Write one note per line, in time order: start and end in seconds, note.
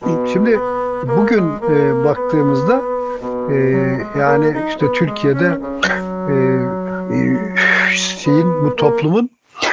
0.01 0.52 B2
0.52 1.05 B3
1.07 1.33 A#3
1.33 1.60 G#3
1.60 2.13 A#3
2.14 3.19 B3
3.19 3.71 B2
3.71 3.97 F#3
3.97 4.24 G#3
4.24 4.51 A#3
4.53 4.79 D#4
4.79 5.05 B3
5.05 5.31 G#3
5.31 5.58 C#4
5.60 5.82 C#3
5.82 8.21 F#3
8.23 8.76 B3
8.76 9.03 A#3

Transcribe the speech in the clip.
şimdi bugün e, baktığımızda e, yani işte Türkiye'de e, e, şeyin bu toplumun